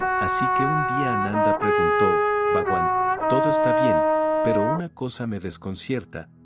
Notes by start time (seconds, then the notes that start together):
0.00 F#4
1.33 D#4
1.60 G#4
2.65 F#4
3.20 D#4